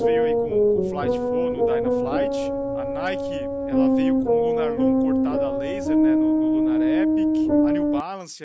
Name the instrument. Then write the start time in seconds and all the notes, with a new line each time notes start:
tuba
0.00 A#3
0.49 G#3
0.75 F#3
1.02 B3
1.58 A#3
1.83 B3
2.11 C#4
3.71 C4
4.25 A#3
4.77 C4
5.32 C#4
5.85 D#4
7.48 D4